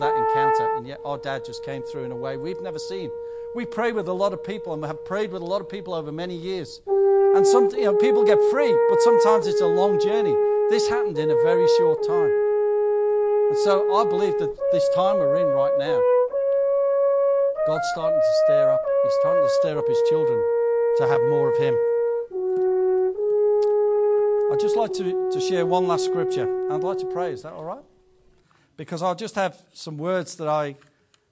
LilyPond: \new Staff \with { instrumentName = "horn" } { \time 4/4 \tempo 4 = 70 a'4 ais'2.~ | ais'1 | g'4 gis'4 ais'4 gis'4~ | gis'4 ais'4 gis'2~ |
gis'4 cis''4. b'8 cis''4~ | cis''8 dis''16 f''16 dis''4 cis''4 ais'4~ | ais'2 fis'4 gis'4~ | gis'4 fis'2. | }